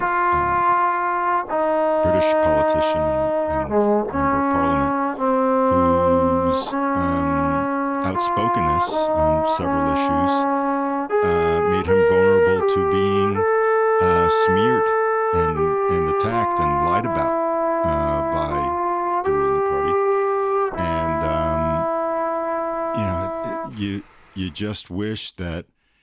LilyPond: \new Staff \with { instrumentName = "trombone" } { \time 4/4 \tempo 4 = 81 f'2 dis'2~ | dis'4 gis8 cis'4. c'4~ | c'4 cis'2 f'4 | dis'4 cis'2 gis'4 |
ais'4 g'4 a'2~ | a'4 g'4 f'4 e'4~ | e'4 f'4 g'2 | e'1 | }